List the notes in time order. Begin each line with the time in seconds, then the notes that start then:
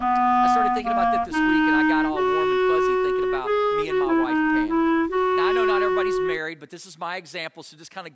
0.00 B3
0.83 A#3
1.31 D#4
2.12 F#4
3.43 G#4
3.87 F#4
4.06 E4
4.25 D#4
4.67 E4
5.09 F#4